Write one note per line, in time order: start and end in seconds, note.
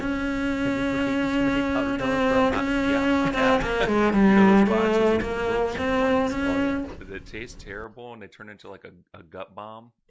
0.00 1.99 C#4
1.99 2.53 C4
2.55 3.34 C#4
3.34 3.60 C4
3.61 3.87 A#3
3.87 4.13 G#3
4.13 4.66 G3
4.66 5.20 A3
5.21 5.74 A#3
5.77 6.30 C4
6.30 6.84 C#4